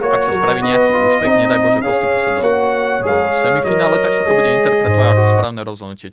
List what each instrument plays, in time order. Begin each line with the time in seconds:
0.00 tuba A#3, trombone F#4, trumpet C#5, horn C#5
0.28 tuba F#3, horn A#4
0.59 tuba B3, horn B4, trumpet D#5
0.92 trombone F4
1.20 tuba C4, trombone D#4, horn D#5
1.81 tuba C#4, trombone G#4, horn C#5, trumpet F5
2.40 tuba A#3, trombone F#4, trumpet F#5
3.02 tuba G#3, trombone G#4, trumpet F5
3.64 tuba F#3, trombone A#4, trumpet D#5
4.26 tuba G#3, trombone G#4
4.85 tuba G#2, horn C5
5.15 trombone F#4